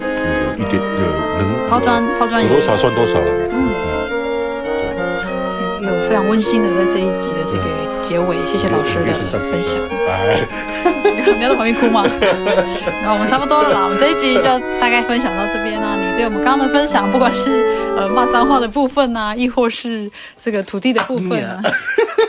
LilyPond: <<
  \new Staff \with { instrumentName = "oboe" } { \time 4/4 \tempo 4 = 103 gis'4 dis''2 cis''4 | c''2 f''2 | fis''8 f''8 dis''4 f''8 dis''8 cis''4 | dis''2 cis''2 |
f''4 g''4 gis''2~ | gis''4 ais''4 gis''8 fis''8 e''4~ | e''4 fis''4 gis''4 a''4 | fis''4 e''2 d''4 | }
  \new Staff \with { instrumentName = "viola" } { \time 4/4 dis'4 ais'4 c''4. ais'8~ | ais'4 a'4 c''4 ais'4~ | ais'2 a'4 f'4 | ais'4 gis'2. |
cis''2 c''2 | cis''2 c''4 cis''4~ | cis''4 b'2 a'4~ | a'4 b'4 a'8 g'8 fis'4 | }
  \new Staff \with { instrumentName = "horn" } { \time 4/4 c'4 ais8 dis'4 c'8 cis'8 f'8 | fis'8 c'8 f'4. dis'8 cis'4~ | cis'4 c'8 ais8 c'4 cis'4~ | cis'4 c'4 f'2 |
gis'4 ais'4 dis'2 | f'4 fis'8 f'8 dis'4 gis'4~ | gis'4 fis'4 e'2 | d'4. cis'16 b16 cis'4 d'8 fis'8 | }
  \new Staff \with { instrumentName = "bassoon" } { \time 4/4 gis4 g4 a4 ais4 | dis4 f4 a4 ais4 | dis8 f8 fis4 f4 ais8 gis8 | fis4 gis4 cis2 |
cis'8 c'8 ais4 gis2 | cis'4 fis4 gis4 cis'4~ | cis'4 dis'4 e'4 cis'4 | d'4 g4 a4 b8 a8 | }
>>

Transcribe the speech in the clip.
那个一点呃能抛砖抛砖有多少算多少了。嗯嗯，对。一个非常温馨的，在这一集的这个结尾，啊、谢谢老师的分享。哎，你要在旁边哭吗？然后我们差不多了啦，我们这一集就大概分享到这边啦、啊。你对我们刚刚的分享，不管是呃骂脏话的部分啊，亦或是这个土地的部分啊，